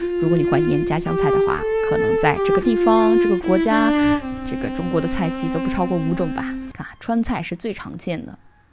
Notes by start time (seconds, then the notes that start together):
0.00 F4
1.05 G4
1.58 A4
2.35 G4
2.62 F4
3.43 E4
3.69 D4
4.20 C4